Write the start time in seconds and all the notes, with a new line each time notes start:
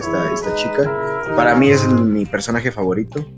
0.00 E3 E4 G#4 C#5
0.23 F#3
0.42 G#3 D#4 B4
0.82 C#3 E4 A#4
1.22 D#3 D#4 G4
1.47 C#4
1.64 G#2 C4 D#4 G#4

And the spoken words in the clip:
esta, esta chica. Para mí es mi personaje favorito.